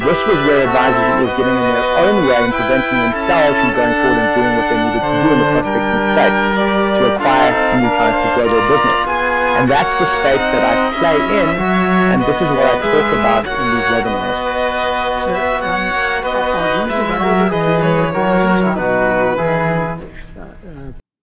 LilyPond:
<<
  \new Staff \with { instrumentName = "violin" } { \time 4/4 \tempo 4 = 96 e''2 dis''4. fis''8 | g''4 a''4 fis''2~ | fis''4 g''4. d''4 f''8~ | f''4. ais''4 gis''4 fis''8~ |
fis''4. e''2 dis''8~ | dis''8 e''4 fis''4 dis''4.~ | dis''8 e''8 fis''4 dis''4 e''4 | dis''8 cis''4. b'2 | }
  \new Staff \with { instrumentName = "oboe" } { \time 4/4 b'4 a'4 b'2~ | b'4 a'2. | c''4 ais'2~ ais'8 a'8~ | a'8 ais'8 c''8 d''4 gis'4 cis''8~ |
cis''8 dis''2 cis''4 b'8~ | b'4. cis''4 b'4.~ | b'4 cis''4 b'4. ais'8 | b'4 ais'4 fis'4 gis'4 | }
  \new Staff \with { instrumentName = "trombone" } { \time 4/4 g'4 fis'8 e'8 fis'2 | e'2 d'2~ | d'2~ d'8 g'4 f'8 | dis'8 d'4 f'2 fis'8~ |
fis'8 dis'4 e'4 fis'4.~ | fis'8 gis'4 fis'2~ fis'8~ | fis'2. e'8 fis'8 | gis'4 fis'8. e'16 dis'4 e'4 | }
  \new Staff \with { instrumentName = "cello" } { \time 4/4 e'8 d'8 c'4 b2 | e'4 cis'4 d'2 | d4 g2~ g8 d'8 | c'8 ais2 b4 ais8~ |
ais8 c'4 cis'4 fis4 b8~ | b8 gis4 ais4 b4.~ | b4. ais8 b8 dis'8 gis8 fis8 | e4 fis4 b,4 e4 | }
>>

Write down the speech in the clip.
This was where advisors were getting in their own way and preventing themselves from going forward and doing what they needed to do in the prospecting space to acquire new clients to grow their business. And that's the space that I play in. And this is what I talk about in these webinars. So, um, are, these available to any advisors? How do you um, uh, uh,